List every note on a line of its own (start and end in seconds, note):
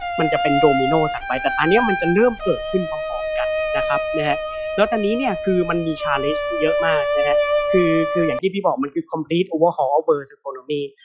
0.00 1.20 F5
1.20 2.39 G5
2.39 5.99 D#5
5.99 8.39 D5